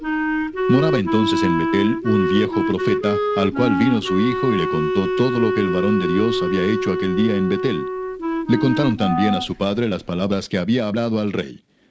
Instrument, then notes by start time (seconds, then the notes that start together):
clarinet
0.00 D#4
0.53 F#4
1.03 E4
2.01 F#4
2.49 E4
2.75 F#4
2.99 G#4
3.50 C#4
4.03 F#4
8.19 E4
8.44 D#4
8.96 B3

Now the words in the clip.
Moraba entonces en Betel un viejo profeta, al cual vino su hijo y le contó todo lo que el varón de Dios había hecho aquel día en Betel. Le contaron también a su padre las palabras que había hablado al rey.